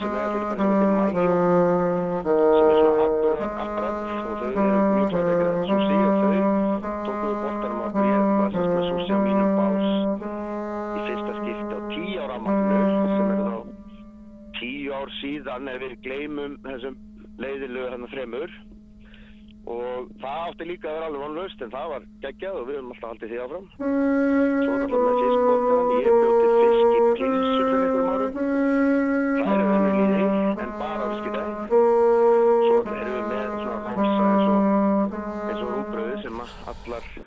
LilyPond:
\new Staff \with { instrumentName = "bassoon" } { \time 4/4 \tempo 4 = 53 gis8 g8 f4 dis4 gis4 | g8 f8 g4 gis4 g8 f8 | g4 gis2 g4 | gis1~ |
gis1~ | gis4 cis'4 b4 ais4 | c'4 cis'4 g4 gis4 | ais4 gis4 g4 gis4 | }